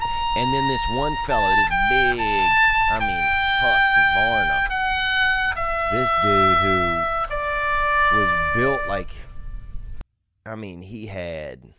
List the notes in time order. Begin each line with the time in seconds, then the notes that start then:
0.00 A#5
1.29 A5
1.70 G5
2.18 A5
3.00 G5
4.69 F#5
5.55 E5
7.30 D5